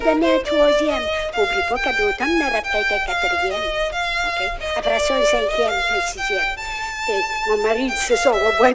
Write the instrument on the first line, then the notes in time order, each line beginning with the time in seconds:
violin
0.00 A#4
0.22 C5
0.45 D5
0.88 D#5
1.32 F5
1.75 G5
2.20 G#5
2.63 G5
3.07 F5
3.50 D#5
3.92 F5
4.60 D#5
4.83 D5
5.48 D#5
5.68 F5
6.17 G5
6.57 A5
7.87 G5
8.10 F5
8.33 E5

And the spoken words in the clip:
donner un troisième. N'oublie pas qu'à l'automne, on aura peut-être un quatrième. Après ça, un cinquième, un sixième. Mon mari dit, c'est ça, on va boire